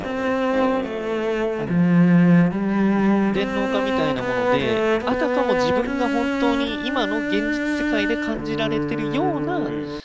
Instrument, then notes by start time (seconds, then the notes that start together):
cello
0.04 C4
0.83 A3
1.69 F3
2.51 G3
3.34 C4
4.18 B3
4.61 A3
5.00 B3
5.86 C#4
6.67 D4
8.36 D3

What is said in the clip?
なるほどね。うんうんうん。はいはいはい。電脳化みたいなものであたかも自分が本当に今の現実世界で感じられてるような、うん。